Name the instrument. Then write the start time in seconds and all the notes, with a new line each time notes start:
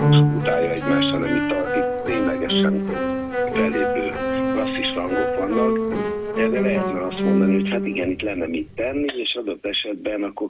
double bass
0.00 D3
0.41 B3
0.80 C#4
1.24 D4
1.64 B3
2.09 C4
2.47 G3
2.93 C4
3.30 B3
3.53 A3
3.71 B3
4.15 C4
5.09 B3
5.50 A3
5.94 G#3
6.34 A3
6.54 G3
6.75 F#3
7.15 G3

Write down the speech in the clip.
utálja egymást, hanem itt, a, itt ténylegesen fellépő rasszista hangok vannak. Erre lehetne azt mondani, hogy hát igen, itt lenne mit tenni, és adott esetben akkor